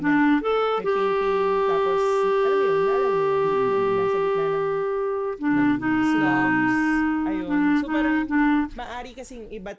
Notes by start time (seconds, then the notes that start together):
0.00 D4
0.41 A4
0.83 G4
5.38 D4
5.78 D#4
7.45 D4
7.84 D#4
8.26 D4